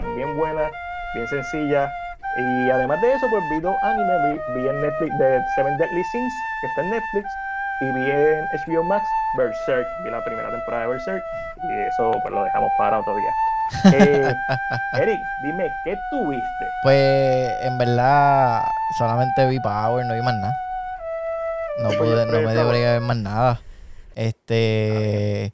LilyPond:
\new Staff \with { instrumentName = "flute" } { \time 4/4 \tempo 4 = 83 ais'4 f''2 g''4 | a''4 g''8 f''8 dis''4 g''4 | a''2 g''2 | a''4 e''2. |
fis''4 g''4 a''4 g''4~ | g''2 fis''2~ | fis''4 a''4. g''8 fis''4~ | fis''4 e''4 d''4 cis''4 | }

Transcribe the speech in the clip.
bien buena, bien sencilla. Y además de eso, pues vi dos animes, vi, en Netflix de Seven Deadly Sins, que está en Netflix, y vi en HBO Max Berserk, vi la primera temporada de Berserk, y eso pues lo dejamos para otro día. Eh, Eric, dime, ¿qué tuviste? Pues en verdad solamente vi Power, no vi más nada. No pude, no me debería ver más nada. Este.